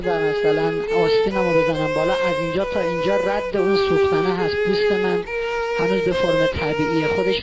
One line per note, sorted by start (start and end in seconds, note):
0.03 0.87 G#4
0.87 1.30 A4
1.30 1.73 B4
1.73 2.59 C5
2.59 3.52 B4
3.52 4.37 G4
4.37 5.23 G#4
5.26 6.11 A#4
6.11 6.53 C5
6.54 7.40 A#4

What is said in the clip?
و مثلا آستینم رو بزنم بالا از اینجا تا اینجا رد اون سوختنه هست. پوست من هنوز به فرم طبیعی خودش